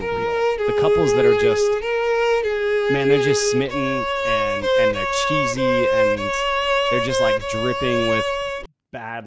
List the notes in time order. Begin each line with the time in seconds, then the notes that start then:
0.00 A#4
0.57 G#4
1.81 A#4
2.43 G#4
3.69 C#5
4.62 C5
4.93 C#5
5.56 C5
6.17 C#5
7.08 C5
7.39 C#5